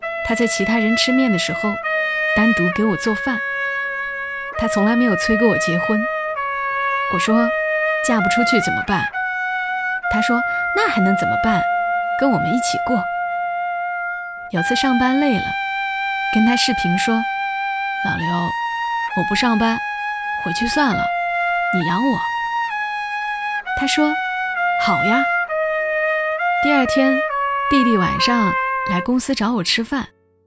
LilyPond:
\new Staff \with { instrumentName = "trumpet" } { \time 4/4 \tempo 4 = 66 e''2 dis''4 cis''4~ | cis''4 dis''2 cis''4 | dis''4 f''8 fis''16 gis''16 fis''4 f''4~ | f''1 |
g''1 | ais''4 gis''2 f''4 | ais''4 gis''4 fis''4 f''4 | dis''4 f''8 dis''8 cis''4 c''4 | }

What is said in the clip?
他在其他人吃面的时候，单独给我做饭。他从来没有催过我结婚。我说，嫁不出去怎么办？他说，那还能怎么办？跟我们一起过。有次上班累了，跟他视频说：“老刘，我不上班，回去算了，你养我。”他说：“好呀。”第二天，弟弟晚上来公司找我吃饭，